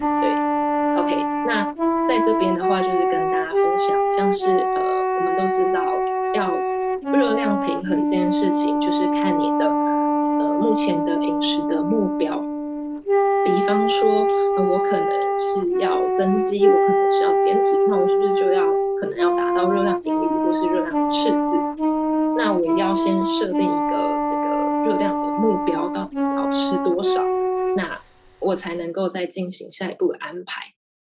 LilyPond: \new Staff \with { instrumentName = "saxophone" } { \time 4/4 \tempo 4 = 69 d'2 e'4 fis'4 | g'4 fis'2. | cis'4 d'2.~ | d'2. g'4~ |
g'2 fis'4 g'4~ | g'2 f'4 dis'4 | d'4 dis'4 e'4 d'4~ | d'2 cis'4 fis'4 | }